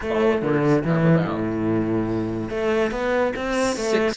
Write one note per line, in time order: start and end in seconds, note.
0.01 0.42 A3
0.42 0.83 D3
0.84 1.25 E3
1.25 2.49 A2
2.49 2.91 A3
2.91 3.32 B3
3.36 3.76 C4
3.76 4.13 A3